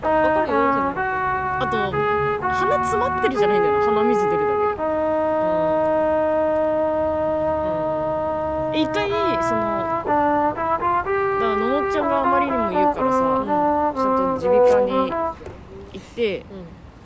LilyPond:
\new Staff \with { instrumentName = "trombone" } { \time 4/4 \tempo 4 = 125 dis'4 cis'4 fis'2 | gis'4 fis'2 gis'4~ | gis'2 dis'2~ | dis'1~ |
dis'2. e'4~ | e'4 d'4 e'8 f'8 g'4~ | g'4 e'8 f'8 e'8 d'8 c'4 | d'4 c'4 b4 c'8 e'8 | }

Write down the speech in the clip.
分かるよじゃないあと鼻詰まってるじゃないんだよな。鼻水出るだけで。うん一回そのだからのもっちゃんがあまりにも言うからさ、うん。うんちょっと耳鼻科に行って